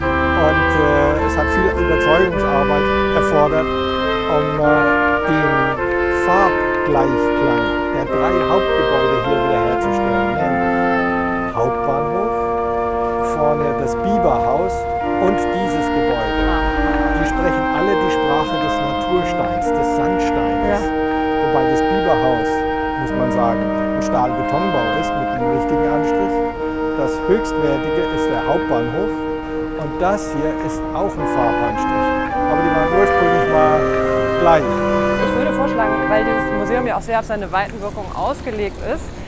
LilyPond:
<<
  \new Staff \with { instrumentName = "flute" } { \time 4/4 \tempo 4 = 52 c''2 d''4 dis''4 | d''4 c''4 ais'4 dis''4 | f''4. dis''8 d''2 | f''2 g''2 |
f''2 g''2 | dis''4 f''2 g''4~ | g''2. gis''4 | g''8 f''8 dis''4 d''8 c''4. | }
  \new Staff \with { instrumentName = "oboe" } { \time 4/4 g'4 a'8 c''8 b'4 c''4 | f'8 g'8 a'4 ais'4 c''4~ | c''8 ais'8 a'4 f'2~ | f'4 ais'2 c''4~ |
c''4 ais'2.~ | ais'4 c''4 ais'2~ | ais'2. b'8 c''8 | d''4. c''8 b'4 g'4 | }
  \new Staff \with { instrumentName = "clarinet" } { \time 4/4 e'4. f'8 g'4. a'8 | ais'4 f'2 g'4 | f'4 c'4 ais2~ | ais4 f'8 d'8 dis'2~ |
dis'4 d'4 dis'2~ | dis'2 d'4 dis'4~ | dis'2. f'8 dis'8 | d'8 g'4. f'8 dis'4. | }
  \new Staff \with { instrumentName = "bassoon" } { \time 4/4 c'8 b8 a4 g4 c'4 | d'8 dis'8 f'8 dis'8 d'4 c'8 ais8 | a8 g8 f4 ais2~ | ais4 d'8 ais8 dis'8 d'8 c'8 ais8 |
gis8 f8 ais4 dis2 | g4 gis4 ais4 dis4~ | dis2 dis'4 d'8 c'8 | b4 c'4 g4 c4 | }
>>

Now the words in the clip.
Und äh, es hat viel Überzeugungsarbeit erfordert, um äh, den Gleichklang der drei Hauptgebäude hier wiederherzustellen, nämlich Hauptbahnhof, vorne das Biberhaus und dieses Gebäude. Aha. Die sprechen alle die Sprache des Natursteins, des Sandsteines. Ja. Wobei das Biberhaus, muss man sagen, ein Stahlbetonbau ist mit einem richtigen Anstrich. Das höchstwertige ist der Hauptbahnhof und das hier ist auch ein Farbanstrich. Aber die waren ursprünglich mal gleich. Ich würde vorschlagen, weil dieses Museum ja auch sehr auf seine Weitenwirkung ausgelegt ist,